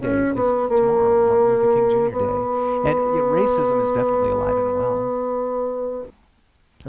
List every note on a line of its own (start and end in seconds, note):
0.00 0.34 C#4
0.34 0.69 B3
0.69 2.11 A#3
2.11 6.04 B3